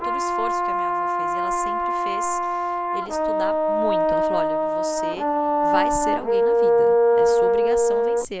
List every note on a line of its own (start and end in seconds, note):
0.00 3.09 F4
3.09 5.16 D#4
5.17 6.21 D4
6.23 8.25 A#3